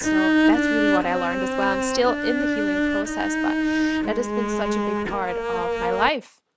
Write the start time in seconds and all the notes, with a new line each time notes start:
0.03 D#4
0.53 D4
1.02 C4
2.05 D4
3.05 D#4
4.04 G#3
5.09 A#3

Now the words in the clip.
So, that's really what I learned as well. I'm still in the healing process, but that has been such a big part of my life